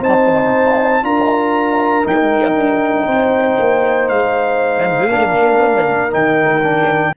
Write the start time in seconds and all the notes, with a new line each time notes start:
0.00 C4 D#4 C5 A5
1.02 D4 F4 A#4 A#5
2.03 D#4 G5
2.56 D4
3.06 C4 C5
3.58 A#3
4.08 G#3 F5
5.09 A#3 D4 A#4
6.09 D#3 D#4 G5
6.62 D4